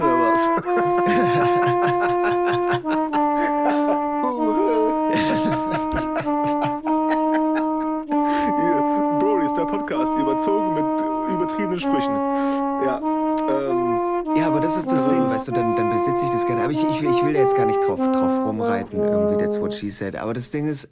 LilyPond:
\new Staff \with { instrumentName = "saxophone" } { \time 4/4 \tempo 4 = 97 e'4 f'2.~ | f'8 dis'8 d'2 dis'4~ | dis'2 d'4 dis'4~ | dis'4 d'2. |
dis'2. cis'4~ | cis'4 dis'4 f'4 dis'4 | c'4 f'2 dis'8 f'8 | g'4 c'4 ais8 gis4. | }